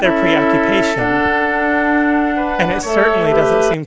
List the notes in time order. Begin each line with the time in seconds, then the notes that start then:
0.00 C#4 E4 A4 E5
0.96 D4 F#5
2.36 B4
2.81 A3 A4 C#5 E5
3.28 G4 B4